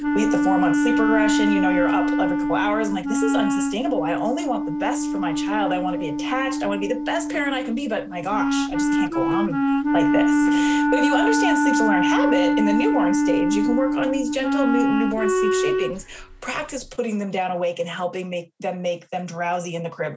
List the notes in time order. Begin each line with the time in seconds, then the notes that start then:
0.00 D4
3.01 C#4
3.75 D4
8.30 C#4
8.70 D4
9.10 E4
9.48 C#4
9.82 D4
14.39 C#4
15.16 F#4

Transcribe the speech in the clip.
We hit the four month sleep regression. You know, you're up every couple hours. I'm like, this is unsustainable. I only want the best for my child. I want to be attached. I want to be the best parent I can be. But my gosh, I just can't go on like this. But if you understand sleep to learn habit in the newborn stage, you can work on these gentle new, newborn sleep shapings, practice putting them down awake and helping make them make them drowsy in the crib.